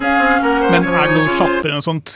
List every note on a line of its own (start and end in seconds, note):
0.00 0.18 C#4
0.00 1.01 C#4
0.00 0.41 G#4
0.00 0.42 F5
0.18 0.38 C4
0.41 0.83 A#3
0.41 0.60 A#4
0.41 0.80 F#5
0.60 0.81 C5
0.80 1.24 F3
0.80 1.43 C#5
0.80 1.61 G#5
1.03 1.23 D#4
1.23 1.62 C#3
1.23 1.62 F4
1.44 1.62 C5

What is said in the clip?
Men er det noe kjappere enn sånt?